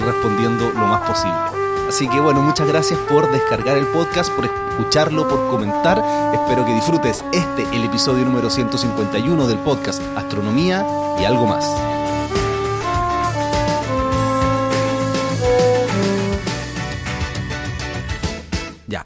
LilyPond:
\new Staff \with { instrumentName = "trombone" } { \time 4/4 \tempo 4 = 117 g'4. f'8 e'4 g'4 | f'4 g'4 a'4 g'4~ | g'2 c'4 d'4~ | d'2 cis'2~ |
cis'1~ | cis'4 d'2. | g'4 f'4 d'4 c'4~ | c'2 b4 g4 | }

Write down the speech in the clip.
respondiendo lo más posible. Así que bueno, muchas gracias por descargar el podcast, por escucharlo, por comentar. Espero que disfrutes este, el episodio número 151 del podcast Astronomía y algo más. Ya,